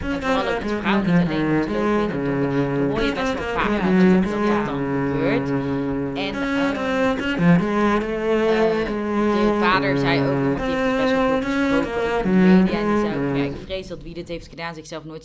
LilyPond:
\new Staff \with { instrumentName = "cello" } { \time 4/4 \tempo 4 = 142 cis'8 c'8 ais8 gis8 g8 f8 dis4 | gis4 cis2 cis'8 c'8 | ais8 gis8 fis4 gis4 cis4~ | cis2. cis'4 |
c'4 cis'8 f8 gis4 a4~ | a4 gis2 cis4~ | cis4 c'2 cis'4 | ais4 fis4 gis4 cis4 | }